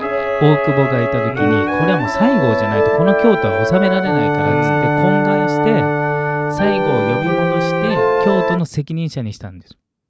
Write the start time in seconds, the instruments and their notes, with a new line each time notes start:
0.00 tuba C#4, trombone G#4, horn C#5, trumpet E5
1.35 tuba D4, trombone F#4, horn A4, trumpet F#5
1.67 horn B4, trumpet G#5
1.99 tuba C#4, trombone E4, horn C#5, trumpet A5
2.37 tuba B3
2.69 tuba A3, horn D5
3.05 trumpet G5
3.38 horn C#5
3.72 trumpet F#5
4.04 tuba D3, trombone D4, horn A4
6.57 tuba G3, horn B4, trumpet G5
7.24 tuba E3, trombone G4, horn C5
7.89 tuba A3, trombone F4, trumpet A5
8.27 trombone E4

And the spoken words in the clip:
大久保がいた時に、うん。これはもう西郷じゃないとこの京都は治められないからっつって懇願して西郷を呼び戻して京都の責任者にしたんです。